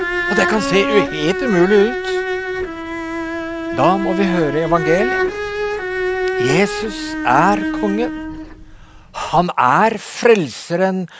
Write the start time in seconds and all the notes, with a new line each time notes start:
0.00 F4
0.54 C#4
1.06 F#4
2.64 E4
4.75 F#4
5.28 G#4
5.78 F#4
6.58 G#4
6.85 D#4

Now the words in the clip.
og det kan se helt umulig ut. Da må vi høre evangeliet. Jesus er kongen. Han er frelseren